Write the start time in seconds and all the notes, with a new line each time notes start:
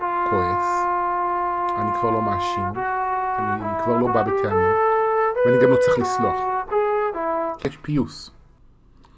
0.00 F4
2.75 F#4
3.60 E4
4.06 F#4
4.26 G4
4.50 A4
5.35 B4
6.00 F#4
6.70 G#4
7.14 E4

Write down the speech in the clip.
כועס, אני כבר לא מאשים, אני כבר לא בא בטענות, ואני גם לא צריך לסלוח. יש פיוס.